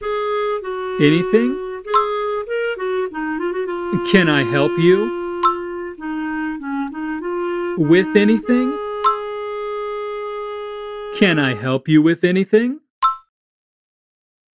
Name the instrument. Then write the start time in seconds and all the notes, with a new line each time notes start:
clarinet
0.01 G#4
0.61 F#4
1.84 G#4
2.46 A#4
2.76 F#4
3.10 D#4
3.38 F4
3.52 F#4
3.66 F4
5.97 D#4
6.58 C#4
6.90 D#4
7.20 F4
7.79 D#4
8.42 G#4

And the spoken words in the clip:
anything? Can I help you with anything? Can I help you with anything?